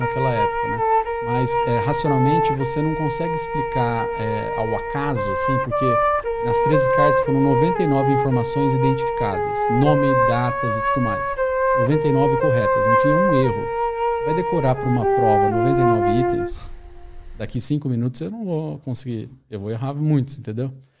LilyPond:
\new Staff \with { instrumentName = "flute" } { \time 4/4 \tempo 4 = 116 ais'4. a'8 ais'2 | a'4 ais'2.~ | ais'2 c''4 d''4 | ais'4 c''4 ais'4 gis'4 |
ais'2 gis'4 c''4 | cis''2 c''4 ais'4 | c''2 ais'2~ | ais'8 gis'8 g'4 f'2 | }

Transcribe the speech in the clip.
naquela época, né? Mas, racionalmente, você não consegue explicar ao acaso, assim, porque nas 13 cartas foram 99 informações identificadas, nome, datas e tudo mais. 99 corretas, não tinha um erro. Você vai decorar para uma prova 99 itens, daqui cinco minutos eu não vou conseguir, eu vou errar muitos, entendeu?